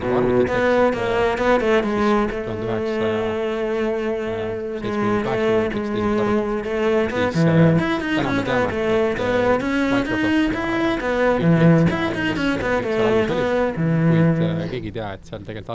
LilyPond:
\new Staff \with { instrumentName = "cello" } { \time 4/4 \tempo 4 = 131 b,4 b4 ais4 b8 a8 | gis4 a2.~ | a2~ a8 gis4 a8~ | a8 gis2 a4 b8 |
e4 e'8 dis'8 cis'8 b8 a4 | b4 cis'4 dis'4 e'4 | b4 e4 e'8 dis'8 cis'8 b8 | a4 b4 e2 | }